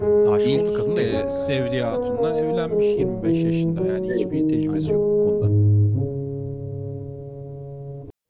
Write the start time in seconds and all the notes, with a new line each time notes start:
0.00 G#3
1.10 C#4
1.91 B3
2.16 A#3
2.69 G#3
2.99 F#3
3.22 E3
3.77 F#3
4.30 D#3
4.87 G#3
5.41 G#2
5.94 C#3